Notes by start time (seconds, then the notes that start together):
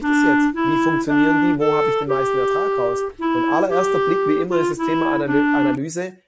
0.01 D4
0.53 E4
1.06 D4
1.58 A4
2.06 G4
3.18 E4
3.67 G4
4.48 F4
4.75 E4
5.24 D4